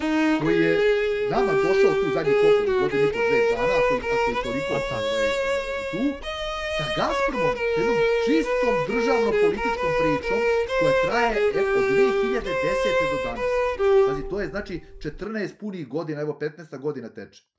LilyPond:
\new Staff \with { instrumentName = "violin" } { \time 4/4 \tempo 4 = 135 dis'4 gis'2 g'4~ | g'4 gis'4 fis'8 gis'8 ais'4 | b'4 ais'8. b'16 cis''2~ | cis''2 dis''2 |
cis''8 b'8 ais'2 b'4 | ais'4 gis'8 ais'8 b'4 ais'4 | c''4 ais'8 gis'8 g'2 | c''2 b'4 g'4 | }